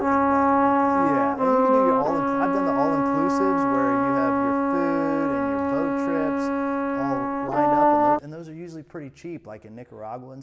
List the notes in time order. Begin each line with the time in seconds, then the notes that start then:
0.00 C#4
1.36 C4
2.06 C#4
7.52 D4